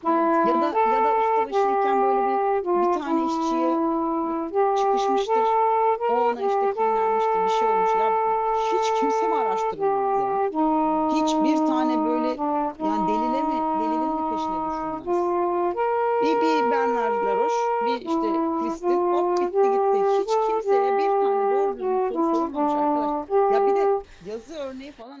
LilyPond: \new Staff \with { instrumentName = "saxophone" } { \time 4/4 \tempo 4 = 80 e'4 a'4 g'4. f'8 | e'2 g'4 a'4 | ais'8 g'8 a'2.~ | a'4 g'4 dis'2~ |
dis'8 d'8 dis'2. | f'4 ais'2. | e'4 f'4 g'4 a'8 g'8~ | g'4 fis'8 e'8 d'4 g'4 | }